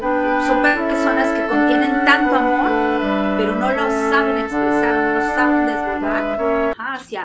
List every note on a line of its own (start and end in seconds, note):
0.00 0.73 B3
0.00 0.73 D4
0.00 0.75 B4
0.00 0.76 G5
0.73 1.48 C#4
0.73 1.48 E4
0.73 2.25 A4
0.73 1.48 E5
1.48 3.75 D4
1.48 1.87 D4
1.48 2.98 F#5
1.87 2.22 C#4
2.22 2.59 B3
2.22 3.75 B4
2.63 3.00 A3
2.98 3.73 G3
2.98 4.48 E5
3.73 4.48 A3
3.73 4.49 C#4
3.73 6.01 A4
4.49 5.24 D3
4.49 6.36 D4
4.49 6.00 F#5
5.26 6.00 D4
6.00 6.37 G#3
6.00 6.37 B4
6.00 6.73 E5
6.36 6.73 A#3
6.36 6.73 C#4
6.36 6.73 C#5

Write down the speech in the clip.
son personas que contienen tanto amor, pero no lo saben expresar o no lo saben desbordar hacia,